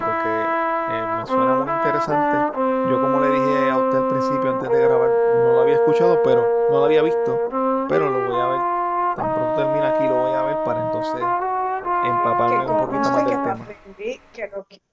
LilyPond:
\new Staff \with { instrumentName = "trombone" } { \time 4/4 \tempo 4 = 142 e'2. c'4 | e'4 d'4 c'2~ | c'2. ais4~ | ais1~ |
ais4.~ ais16 c'4 g'4 f'16~ | f'4.~ f'16 dis'2~ dis'16~ | dis'2~ dis'8 f'8 fis'4 | f'2 dis'8 cis'4. | }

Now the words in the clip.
porque eh, me suena muy interesante. Yo como le dije a usted al principio antes de grabar no lo había escuchado pero no lo había visto pero lo voy a ver tan pronto termina aquí lo voy a ver para entonces empaparme un poquito más del tema que lo